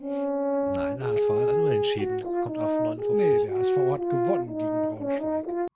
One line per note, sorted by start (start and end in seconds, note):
0.00 0.99 C#4
0.99 1.98 G#4
1.98 2.23 F#4
2.24 2.47 F4
2.47 2.96 D#4
2.97 3.47 G#4
3.47 3.96 F#4
3.96 4.46 F4
4.47 4.96 D#4
4.99 5.18 C#4
5.18 5.43 D#4
5.46 5.68 F4